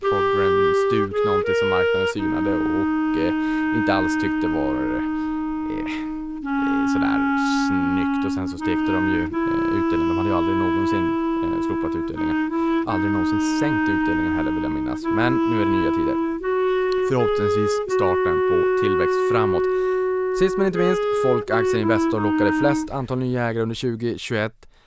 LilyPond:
\new Staff \with { instrumentName = "clarinet" } { \time 4/4 \tempo 4 = 84 g'4. gis'8 ais'4 dis'4~ | dis'1~ | dis'4 cis'2. | dis'4 e'2.~ |
e'4 dis'8 e'8 dis'2~ | dis'4 e'2 fis'4 | gis'4 fis'2.~ | fis'4 gis'4 fis'8 e'8 dis'4 | }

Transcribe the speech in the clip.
program stuk, någonting som marknaden synade och eh, inte alls tyckte var eh, eh sådär snyggt och sen så stekte de ju eh, utdelningen. De hade ju aldrig någonsin eh, slopat utdelningen. Aldrig någonsin sänkt utdelningen heller vill jag minnas. Men nu är det nya tider. Förhoppningsvis starten på tillväxt framåt. Sist men inte minst, Folkaktien Investor lockade flest antal nya ägare under 2021